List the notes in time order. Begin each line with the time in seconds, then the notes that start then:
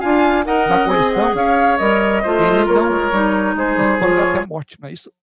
0.00 D4 F4 F5 G#5
0.44 D#4 A#4 D#5 F#5
0.68 C#4
0.86 C4 G#4 G#5
1.12 F#5
1.34 C#4 C#5 F5
1.77 G3 A#4 D#5
2.22 A3 F4 C5
2.65 A#3 A#4 C#5
2.89 G#3
3.11 G3 D#4
3.55 G#3 G#4 C5
3.76 G3
3.99 F3 F4 C#5